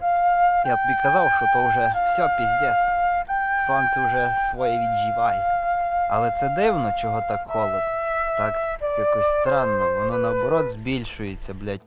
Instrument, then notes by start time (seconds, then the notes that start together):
flute
0.00 F5
0.63 G5
1.93 F5
3.26 G5
4.56 F5
7.47 E5
8.80 D5
9.45 C5
10.10 B4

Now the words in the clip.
Я тобі казав, що то вже все піздець. Сонце вже своє відживає. Але це дивно, чого так холодно. Так якось странно. Воно наоборот збільшується, блядь,